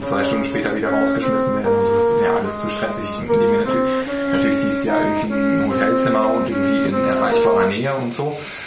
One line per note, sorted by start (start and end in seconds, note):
0.00 0.79 C#3
0.83 1.21 C#4
1.21 1.61 C4
1.63 2.42 A#3
2.42 3.23 G#3
3.27 3.64 A#3
3.64 4.04 C4
4.05 4.86 C#4
4.86 5.27 D#4
5.28 5.68 C#4
5.68 6.49 C4
6.49 6.90 C#4
6.90 7.29 C4
7.29 7.70 A#3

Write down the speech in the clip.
zwei Stunden später wieder rausgeschmissen werden und so. Das wäre alles zu stressig. Ich nehme mir natürlich, natürlich dieses Jahr irgendwie ein Hotelzimmer und irgendwie in erreichbarer Nähe und so.